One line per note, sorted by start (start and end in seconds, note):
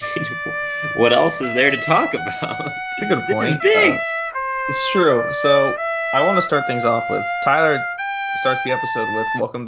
0.01 1.42 D5
1.42 2.14 E5
2.16 3.59 F#5
3.59 4.31 E5
4.34 5.06 C5
5.07 5.77 D5
5.77 6.49 E5
6.53 7.97 F5
7.98 8.67 G5
8.67 9.40 A5